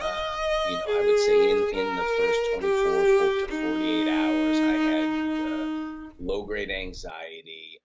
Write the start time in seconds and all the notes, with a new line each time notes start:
0.00 D#5
0.86 G#4
1.72 A#4
2.61 G4
3.49 D#4